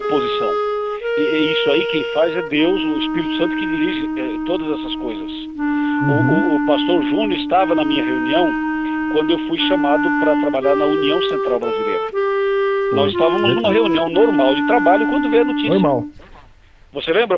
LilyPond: \new Staff \with { instrumentName = "clarinet" } { \time 4/4 \tempo 4 = 119 gis'2 ais'2~ | ais'4 dis'2.~ | dis'2. d'4~ | d'2. dis'4~ |
dis'2. d'4~ | d'4 g'2 a'4 | g'2 f'4 e'4 | d'1 | }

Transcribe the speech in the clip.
posição. E, e isso aí quem faz é Deus, o Espírito Santo que dirige eh, todas essas coisas. O- Uhum. O, o pastor Júnior estava na minha reunião quando eu fui chamado para trabalhar na União Central Brasileira. Foi, Nós estávamos numa reunião normal de trabalho quando veio a notícia. Normal. Você lembra,